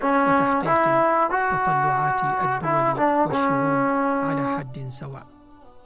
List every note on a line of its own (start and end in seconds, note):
0.01 0.65 C#4
0.65 1.30 E4
1.30 2.62 F#4
2.63 2.96 E4
2.96 3.29 D4
3.31 4.63 C#4